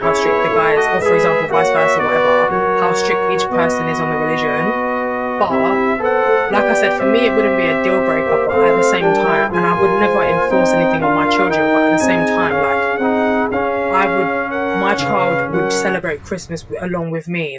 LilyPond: <<
  \new Staff \with { instrumentName = "trumpet" } { \time 4/4 \tempo 4 = 120 cis''4. dis''8 e''4 fis''8 e''8 | d''4 cis''2 dis''4~ | dis''2. e''4 | fis''4 g''4 e''2~ |
e''4 f''4 g''4 gis''4~ | gis''4 g''4 f''4 g''4 | gis''4 f''4 fis''4 f''4~ | f''4 fis''4 f''4 fis''4 | }
  \new Staff \with { instrumentName = "horn" } { \time 4/4 gis'4 a'4 b'4 cis''4 | b'4 ais'2 b'4~ | b'2. g'4 | c''4 d''4 c''2~ |
c''2 ais'4 gis'8 ais'8 | c''2 ais'2 | gis'1~ | gis'4 ais'4 b'4 ais'4 | }
  \new Staff \with { instrumentName = "trombone" } { \time 4/4 e'4. fis'8 gis'4 fis'4~ | fis'1~ | fis'2. e'4 | a'4 g'2.~ |
g'4 c'4 d'8 e'8 f'4~ | f'4 dis'4 f'4 dis'4~ | dis'4 cis'4 dis'4 cis'4~ | cis'1 | }
  \new Staff \with { instrumentName = "tuba" } { \time 4/4 cis'8 b8 a4 gis4 ais4 | b4 fis2 b4~ | b2. c'4 | b8 a8 b4 c'2~ |
c'8 ais8 a4 g4 f8 g8 | gis8 ais8 c'4 d'4 dis'4 | c'4 cis'4 c'4 cis'4~ | cis'2 cis4 fis4 | }
>>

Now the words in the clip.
how strict the guy is, or for example, vice versa, whatever, how strict each person is on the religion. But like I said, for me, it wouldn't be a deal breaker, but at the same time, and I would never enforce anything on my children, but at the same time, like, I would, my child would celebrate Christmas along with me.